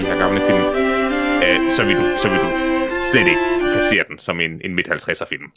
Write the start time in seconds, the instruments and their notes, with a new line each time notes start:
0.00 cello B3, viola D4, violin G4 D5
0.72 cello C4, viola C4, violin E5
1.09 viola D4, violin F5
1.45 viola E4, violin C5 G5
1.81 cello D4, viola F4
2.17 cello E4, viola G4
2.51 cello C4, viola E4
2.89 cello F4, viola F4, violin A5
3.25 cello E4
3.59 cello D4, violin D5 G5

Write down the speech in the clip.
i de her gamle film, øh, så, vil du, så vil du slet ikke placere den som en, en midt-50'er film.